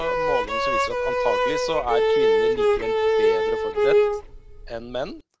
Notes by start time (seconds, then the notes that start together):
0.00 B4
0.48 C#5
0.90 B4
1.88 A4
2.56 G#4
2.81 A4
3.73 G#4